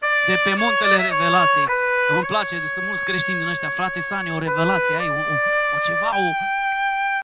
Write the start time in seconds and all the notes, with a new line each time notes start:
0.02 D5
0.57 C#5
0.83 D5
0.98 E5
1.10 C#5
1.67 B4
2.22 C#5
4.46 B4
4.98 D5
6.12 G5